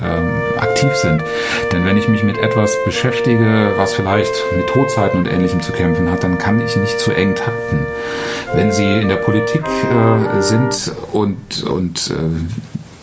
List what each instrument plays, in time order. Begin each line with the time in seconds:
0.00 tuba A#3, trombone F4, horn A#4, trumpet D5
0.60 tuba A3, horn C5, trumpet F5
1.17 tuba A#3, horn A#4, trumpet D5
2.33 tuba A3, trumpet C5, horn C5
2.92 tuba A#3, horn A#4, trumpet D5
4.07 tuba A3, trumpet C5, horn C5
5.24 tuba A#3, horn A#4, trumpet D5
8.45 tuba A3, horn C5, trumpet F5
9.01 tuba A#3, horn A#4, trumpet D5
9.61 tuba C4, trombone D#4, horn G4, trumpet C5
10.19 tuba G3, trombone D4, trumpet A#4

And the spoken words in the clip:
ähm, aktiv sind. Denn wenn ich mich mit etwas beschäftige, was vielleicht mit Todzeiten und Ähnlichem zu kämpfen hat, dann kann ich nicht zu eng takten. Wenn Sie in der Politik äh, sind und, und äh,